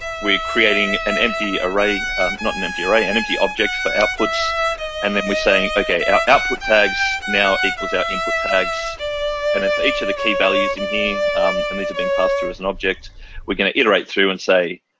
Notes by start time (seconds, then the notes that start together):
0.00 E5
1.76 F#5
2.38 G#5
3.57 F#5
4.17 E5
4.78 D#5
5.99 E5
6.26 F#5
6.60 G5
7.21 F#5
7.77 E5
8.99 D5
10.16 C#5
10.76 D5
11.94 C#5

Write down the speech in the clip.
we're creating an empty array, um, not an empty array, an empty object for outputs. And then we're saying, okay, our output tags now equals our input tags. And then for each of the key values in here, um, and these are being passed through as an object, we're going to iterate through and say